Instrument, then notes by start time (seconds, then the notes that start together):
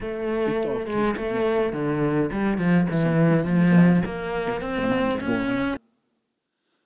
cello
0.00 A3
0.86 G#3
1.16 A3
1.73 D3
2.32 G3
2.58 F3
2.90 E3
3.45 F3
4.05 A#3
4.61 C4
5.20 C#4